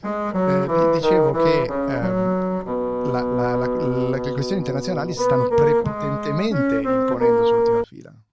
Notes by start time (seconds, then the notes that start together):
0.03 G#3
0.33 F#3
0.66 E3
1.01 D#3
1.32 E3
1.67 C#3
2.01 F#3
2.64 B2
5.16 B3
5.49 A#3
5.83 G#3
6.49 C#4
6.83 C4
7.18 A#3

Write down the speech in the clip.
Eh, di- dicevo che ehm, la- la- le questioni internazionali si stanno prepotentemente imponendo su ultima fila.